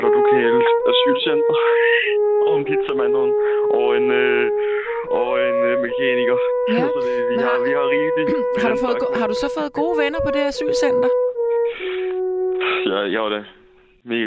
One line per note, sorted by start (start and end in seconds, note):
0.01 0.41 G#4
0.41 0.80 A#4
0.80 1.21 B4
1.22 2.03 A#4
2.03 2.63 G#4
2.64 2.84 G4
2.84 4.85 G#4
4.85 5.05 A#4
5.05 5.25 B4
5.25 5.86 C#5
5.87 9.73 B4
9.75 10.12 A#4
10.12 10.52 C#5
10.54 11.34 B4
11.34 11.75 A#4
11.79 13.01 F#4